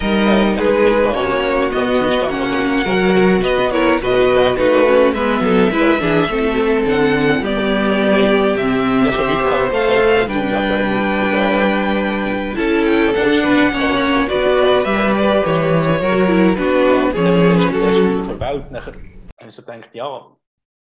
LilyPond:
<<
  \new Staff \with { instrumentName = "violin" } { \time 4/4 \tempo 4 = 105 dis''4 b'4 cis''4 dis''4 | fis''2 dis''8 cis''8 dis''4 | b'4 e''2. | fis''4 d''2 e''4~ |
e''4 f''4 g''2~ | g''2 a''8 g''8 fis''4~ | fis''4 d''4 e''8 d''8 cis''4~ | cis''4 b'4 cis''8. b'16 a'4 | }
  \new Staff \with { instrumentName = "violin" } { \time 4/4 ais'4 gis'4 fis'2~ | fis'4 ais'4 b'8 ais'8 b'4 | fis'4 b'8 a'8 b'8 gis'8 a'4~ | a'4 g'2. |
c''2 b'2~ | b'2 a'4. b'8 | cis''4 b'2. | ais'4 fis'4 gis'4 fis'4 | }
  \new Staff \with { instrumentName = "viola" } { \time 4/4 dis'2 cis'4 b4 | cis'4 fis'4. e'8 fis'4 | dis'8 cis'8 b4 e'8 d'8 c'4~ | c'4 b2 c'4 |
g'4 a'4 d'2~ | d'2 e'4 d'4 | cis'4 fis'4 g'2 | fis'8 e'8 d'4 cis'2 | }
  \new Staff \with { instrumentName = "cello" } { \time 4/4 g4 gis4 ais4 b4 | ais4 fis4 b4 b,4 | a4 gis8 fis8 gis8 e8 a4 | d4 g2 c4 |
c'8 b8 a4 g2~ | g2 cis'4 d'4 | ais4 b4 g4 e4 | fis4 b4 f4 fis4 | }
>>